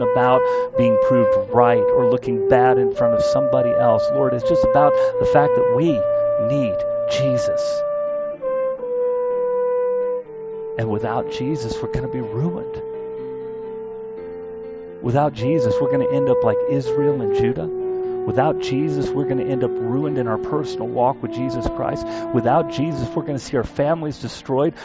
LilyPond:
\new Staff \with { instrumentName = "horn" } { \time 4/4 \tempo 4 = 82 b'4 c''4 b'4 g'4 | d''2 c''4 b'4 | d''2.~ d''8 c''8 | b'2 a'2~ |
a'1~ | a'4 b'2 a'8 g'8 | fis'1~ | fis'4 e'2. | }